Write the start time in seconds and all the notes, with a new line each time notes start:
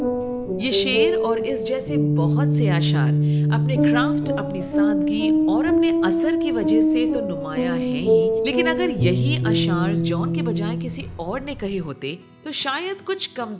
0.00 B3
0.46 F#3
0.70 G3
0.92 A3
1.86 D3
3.75 D4
4.25 C#4
4.71 D4
5.18 D#4
5.67 E4
6.61 D#4
7.08 C#4
7.55 B3
8.05 A3
8.51 B3
8.98 B2
9.42 E3